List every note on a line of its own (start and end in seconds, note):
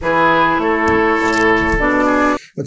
0.01 0.58 E3
0.01 1.79 E4
0.01 0.61 G#4
0.01 0.59 B4
0.58 1.17 A3
0.58 2.05 A4
0.58 1.78 C#5
1.20 1.78 A2
1.78 2.37 B2
1.78 2.37 D4
1.78 2.37 D5
2.05 2.35 G#4